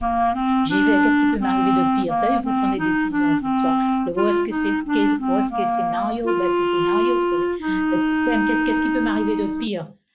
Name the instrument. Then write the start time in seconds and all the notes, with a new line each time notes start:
clarinet
0.01 A#3
0.34 C4
0.68 D4
1.38 C4
2.07 A#3
2.42 C4
2.76 D#4
3.10 D4
3.40 C4
4.14 F4
4.48 D#4
4.85 D4
5.18 C4
5.49 A#3
6.24 F4
7.59 D#4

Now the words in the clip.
j'y vais. Qu'est-ce qui peut m'arriver de pire? Vous savez, pour prendre les décisions, c'est soit le worst case, worst case scenario, best case scenario. Vous savez, mm. le système. Qu'est-ce qu'est-ce qui peut m'arriver de pire?